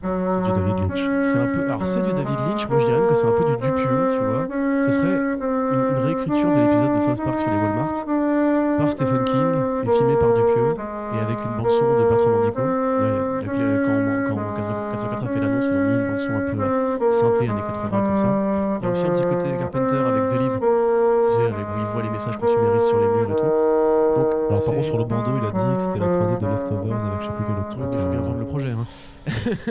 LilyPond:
\new Staff \with { instrumentName = "bassoon" } { \time 4/4 \tempo 4 = 67 fis4 cis'4 fis8 gis8 ais4 | c'4 cis'4 c'4 d'4 | dis'4 d'4 c'4 ais4 | gis4 ais4 c'4 cis'4 |
gis4 cis'4. c'8 ais8 gis8 | g4 f4 c'4 ais4 | gis4 ais4 dis2 | gis8 fis8 f8 cis8 gis4 cis4 | }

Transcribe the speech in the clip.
C'est du David Lynch. c'est un peu. Alors, c'est du David Lynch. Moi, je dirais même que c'est un peu du Dupieux, tu vois. Ce serait une, une réécriture de l'épisode de South Park sur les Walmart par Stephen King et filmé par Dupieux et avec une bande-son de Bertrand Mandico. D'ailleurs, la clé- Quand, quand 404 a fait l'annonce, ils ont mis une bande-son un peu euh, synthé années 80 comme ça. Il y a aussi un petit côté Carpenter avec The Live, tu sais, avec où Ouais. il voit les messages consuméristes sur les murs et tout. Donc, Alors par contre, sur le bandeau, il a dit que c'était la croisée de Leftovers avec je sais plus quel autre Oui, truc. mais il faut bien euh, vendre le projet. hein.